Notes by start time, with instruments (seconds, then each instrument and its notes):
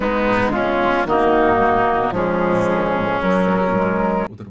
0.00 bassoon G#3, clarinet G#3, oboe B3, flute D#4
0.52 oboe C#4, flute F4
1.05 bassoon D#3, clarinet A#3, oboe D#4, flute F#4
2.11 bassoon F3, clarinet G#3, oboe C#4, flute G#4
3.21 bassoon F#3, clarinet F#3, flute A#4
3.76 clarinet G#3